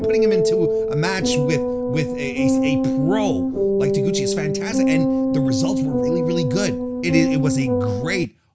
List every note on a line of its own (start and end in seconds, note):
0.00 1.18 A3
1.21 2.35 B3
2.35 3.53 C4
3.55 4.71 G3
4.71 5.89 C4
5.90 7.07 B3
7.08 7.65 C4
7.65 8.24 B3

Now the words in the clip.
Putting him into a match with with a, a, a pro like Taguchi is fantastic, and the results were really really good. It it was a great